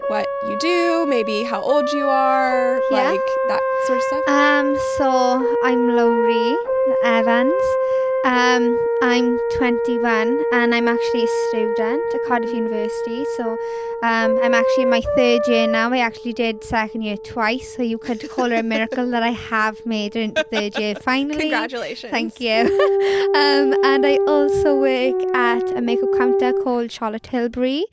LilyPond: \new Staff \with { instrumentName = "horn" } { \time 4/4 \tempo 4 = 72 cis''2 d''4 c''4~ | c''2~ c''8 ais'4. | c''2 ais'2~ | ais'1~ |
ais'4 c''4 d''4 a'4~ | a'1~ | a'2. g'4~ | g'2 fis'4 g'4 | }